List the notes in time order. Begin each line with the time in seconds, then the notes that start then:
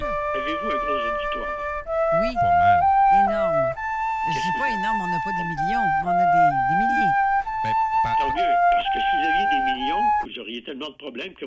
0.00 D5
1.85 E5
2.34 F5
2.80 G5
3.27 E5
3.75 A5
5.57 G5
6.04 F5
6.50 G5
7.44 A5
8.35 F5
8.83 G5
9.77 G#5